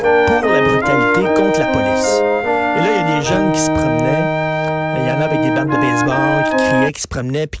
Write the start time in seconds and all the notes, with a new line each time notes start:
0.00 A#3 D4 A#4 G5
0.41 C4 D#4 G#4 D#5
0.81 D4 F4 A#4 F5
1.22 D#4 G5
1.66 C4 C5
2.03 G#3 F5
2.42 A#3 D4 A#4
3.23 D#3 D#4 G5
5.29 D#4
5.67 D4 F4 G#5
6.09 D#4 G5
6.50 C4 C5 G#5